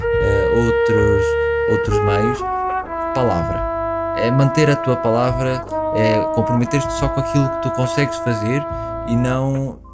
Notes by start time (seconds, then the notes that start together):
0.00 A#4
1.90 G#4
2.37 F#4
2.85 E4
5.66 D#4
6.61 E4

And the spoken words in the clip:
uh, outros, outros meios, palavra. É manter a tua palavra, é comprometer-te só com aquilo que tu consegues fazer e não,